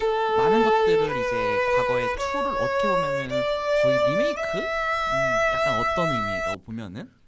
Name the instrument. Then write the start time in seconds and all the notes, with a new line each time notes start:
violin
0.00 A4
1.08 B4
2.17 C#5
3.29 D5
4.36 E5